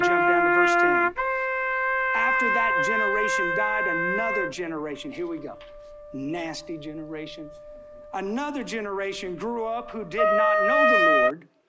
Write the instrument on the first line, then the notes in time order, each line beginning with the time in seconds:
trumpet
0.00 F4
1.16 C5
4.53 D5
10.17 D#5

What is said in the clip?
jump down to verse 10. After that generation died, another generation. Here we go. Nasty generation Another generation grew up who did not know the Lord